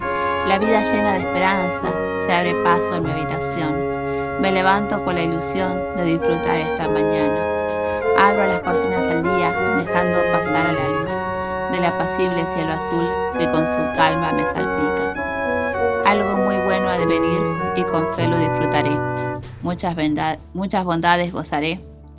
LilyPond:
<<
  \new Staff \with { instrumentName = "trumpet" } { \time 4/4 \tempo 4 = 99 cis''4 dis''4 f''4 dis''4~ | dis''4 f''2.~ | f''2~ f''16 g''4 gis''8.~ | gis''4~ gis''16 f''4 fis''4 f''8.~ |
f''16 dis''4 f''8 cis''8 ais''4.~ ais''16~ | ais''2 gis''2 | fis''4 gis''4 fis''8 e''8 dis''4 | cis''2 b'2 | }
  \new Staff \with { instrumentName = "horn" } { \time 4/4 gis'2. ais'4 | gis'1~ | gis'2~ gis'16 ais'4 c''8.~ | c''2~ c''16 ais'4 gis'8 ais'16~ |
ais'16 c''4 cis''2~ cis''8.~ | cis''4 ais'4 dis''4 cis''8 b'8 | ais'4 cis''2 b'4~ | b'4 ais'4 fis'2 | }
  \new Staff \with { instrumentName = "trombone" } { \time 4/4 f'4 dis'4 cis'2 | c'4 cis'2.~ | cis'2.~ cis'16 dis'8.~ | dis'4~ dis'16 f'8 dis'8 cis'8 dis'8 f'8 fis'16~ |
fis'16 gis'2 fis'4.~ fis'16~ | fis'2. f'4 | cis'4 e'4 fis'2 | gis'4 fis'8 e'8 d'2 | }
  \new Staff \with { instrumentName = "tuba" } { \time 4/4 cis'4 c'4 cis'4 fis4 | gis4 cis2.~ | cis4~ cis16 cis'4 ais4 gis8.~ | gis4~ gis16 a4 ais8 c'8 cis'8 fis16~ |
fis8. f8 dis8 cis8 fis4.~ fis16~ | fis2 b4 cis'4 | fis4 cis'8 b8 ais4 b4 | e4 fis4 b,2 | }
>>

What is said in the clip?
La vida llena de esperanza se abre paso en mi habitación. Me levanto con la ilusión de disfrutar esta mañana. Abro las cortinas al día, dejando pasar a la luz del apacible cielo azul que con su calma me salpica. Algo muy bueno ha de venir y con fe lo disfrutaré. Muchas, muchas bondades gozaré.